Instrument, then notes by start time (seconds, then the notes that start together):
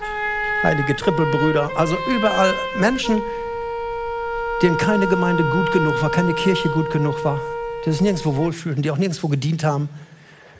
oboe
0.00 G#4
1.01 A#4
1.68 C5
3.03 A#4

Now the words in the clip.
heilige Trippelbrüder, also überall Menschen, denen keine Gemeinde gut genug war, keine Kirche gut genug war, die sich nirgendwo wohlfühlten, die auch nirgendwo gedient haben,